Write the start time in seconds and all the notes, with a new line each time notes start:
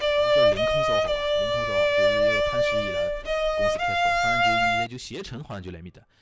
0.00 D5
0.56 D#5
1.07 D5
3.25 D#5
3.78 F5